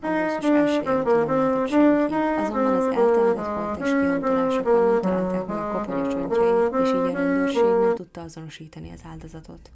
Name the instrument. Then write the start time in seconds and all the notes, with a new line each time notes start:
bassoon
0.02 D#4
0.42 D4
0.85 C4
1.05 A#3
1.27 C4
1.70 D4
2.10 D#4
2.52 C4
2.95 A#3
3.35 G#3
3.78 C#4
4.21 C4
4.64 A#3
5.02 F#3
5.48 G#3
5.86 C#3
6.29 A#3
6.71 C4
7.12 C#4
7.54 A#3